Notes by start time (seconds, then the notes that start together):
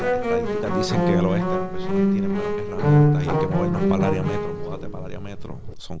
0.00 B3
0.22 A#3
0.44 G#3
0.68 F#3
0.93 F3
1.40 F#3
1.87 G3
2.33 G#3
2.82 D3
3.32 D#3
3.52 F3
3.78 G3
4.01 D#3
4.23 G#3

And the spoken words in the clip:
las estadísticas dicen que en el oeste las personas tienen menos herramientas y hay que movernos para el área metro, múdate para el área metro, son